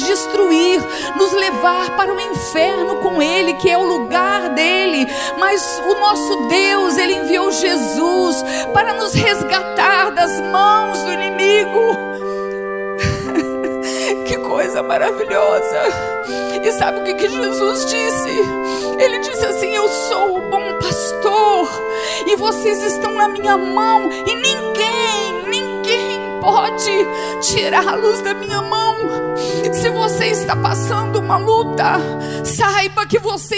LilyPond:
<<
  \new Staff \with { instrumentName = "trumpet" } { \time 4/4 \tempo 4 = 59 fis''4 gis''4 ais''2 | gis''2 ais''8 gis''8 g''4~ | g''4 f''4 g''2 | d''4 e''2 f''4 |
g''4 e''8 d''8 c''8 d''8 f''4 | e''8 d''8 c''4 d''4 e''4 | d''8 c''8 b'4 c''4 b'4 | a'4 g'2 fis'4 | }
  \new Staff \with { instrumentName = "horn" } { \time 4/4 ais'4 cis''4. b'8 cis''8 ais'8 | dis''4 cis''8 b'8 ais'2 | c''2 b'2~ | b'4 c''2. |
d''4 c''4 g'4 c''4 | b'4 a'4 g'2 | a'4 g'4 a'4 g'4~ | g'8 fis'4. e'4 d'4 | }
  \new Staff \with { instrumentName = "trombone" } { \time 4/4 fis'4 f'4 fis'2~ | fis'4 f'2 dis'4~ | dis'4 gis'4 d'2 | g'2. a'4 |
g'4. f'8 e'8 d'8 c'8 d'8 | e'2 d'4 c'4 | a4 d'2. | e'8 b4. cis'4 a4 | }
  \new Staff \with { instrumentName = "tuba" } { \time 4/4 dis'4 cis'8 b8 ais8 gis8 fis4 | b4 cis'4 d'4 dis'8 d'8 | c'8 ais8 gis4 g2~ | g4 c'4 b4 a4 |
b4 c'4. b8 a4 | gis4 a4 b4 c'4 | fis4 g4 fis4 g4 | cis8 dis8 e4 a,4 d4 | }
>>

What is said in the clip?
destruir, nos levar para o inferno com ele, que é o lugar dele. Mas o nosso Deus, ele enviou Jesus para nos resgatar das mãos do inimigo. que coisa maravilhosa! E sabe o que, que Jesus disse? Ele disse assim: Eu sou o bom pastor, e vocês estão na minha mão, e ninguém, ninguém pode tirá-los da minha mão. Se você está passando uma luta, saiba que você